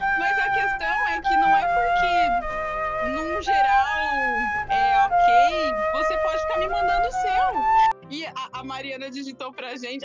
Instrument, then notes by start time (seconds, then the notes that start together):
flute
0.00 G5
0.79 G#5
1.24 G5
1.61 F5
2.40 D#5
3.46 G5
3.83 G#5
4.68 G5
5.09 F5
5.49 D#5
6.68 F5
7.11 F#5
7.54 A5